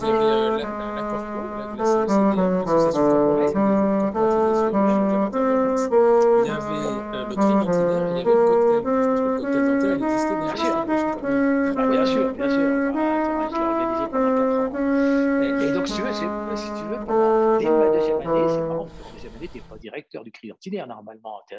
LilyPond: \new Staff \with { instrumentName = "bassoon" } { \time 4/4 \tempo 4 = 102 a4 gis2 a8 g8 | fis8 e8 d4 g4 a4 | g4 c'4 ais4 gis4~ | gis8 g8 f4 ais4 c'4 |
cis'4 dis'4 e'8 dis'8 cis'4 | c'4 cis'4 dis'4 e'4 | c'4 cis'2 gis4~ | gis4 a4 dis4 e4 | }